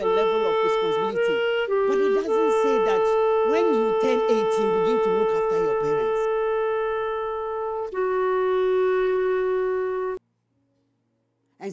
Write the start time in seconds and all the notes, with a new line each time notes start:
0.00 A4
1.12 A#4
1.67 G4
2.23 A4
7.92 F#4